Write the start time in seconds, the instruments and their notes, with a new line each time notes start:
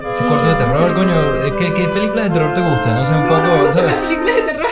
0.00 bassoon B3, clarinet G#4, oboe D5, flute F5
0.75 bassoon C4, clarinet G4, oboe C5, flute D#5
1.48 bassoon G3, oboe B4, flute D5
2.26 bassoon A3, clarinet F4, oboe C5, flute F5
2.62 clarinet D#4
3.00 bassoon B3, clarinet D4, oboe D5
3.74 bassoon C4, clarinet D#4, oboe G4, flute D#5
4.16 oboe A4